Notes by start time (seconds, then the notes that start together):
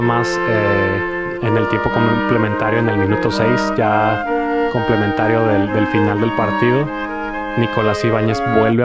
0.00 F3 F4 A4 C5
1.40 A#3 A#4 D5
1.65 G#3
1.88 G3 D#4 D#5
2.13 D5
2.36 G#3 C5
2.63 G#4
2.83 D#3 G4 A#4
3.08 F3 G#4
3.28 G3 A#4 D#5
3.76 G#3 C5 F5
4.23 A#3 D4 A#4
4.72 D#3 D#4 G5
5.19 D#4
5.45 D4
5.65 C4 C5 G#5
5.92 A#3
6.14 G#3 C#5 A#5
6.38 G3
6.60 G#3
6.85 C5 G#5
7.08 A#4
7.33 C5
7.78 G#4 D#5
8.26 C#4 C#5 F5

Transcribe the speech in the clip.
más eh, en el tiempo complementario, en el minuto 6, ya complementario del, final del partido, Nicolás Ibáñez vuelve